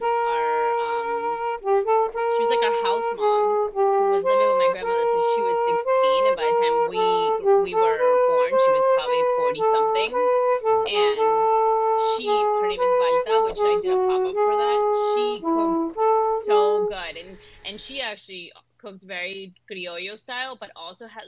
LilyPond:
\new Staff \with { instrumentName = "saxophone" } { \time 4/4 \tempo 4 = 113 ais'2. g'8 a'8 | ais'2 gis'4 g'4 | c''4 ais'2 c''4 | ais'4 a'4 g'8 a'8 b'4 |
c''4 b'4 a'4 b'4 | a'8 gis'8 a'2 gis'4 | b'4 a'8 gis'8 fis'4 gis'4~ | gis'4 e'4 a'4 gis'4 | }